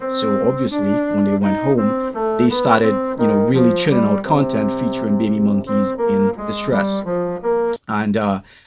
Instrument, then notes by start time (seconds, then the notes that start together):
bassoon
0.00 C4
0.70 D4
1.42 D#4
1.76 C4
2.14 A3
2.49 B3
2.81 C4
3.17 D#3
3.53 F3
3.89 G3
4.23 C3
5.66 C4
5.97 A#3
6.37 G#3
6.71 G3
7.04 F3
7.42 A#3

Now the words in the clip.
So obviously, when they went home, they started, you know, really churning out content featuring baby monkeys in distress. And uh,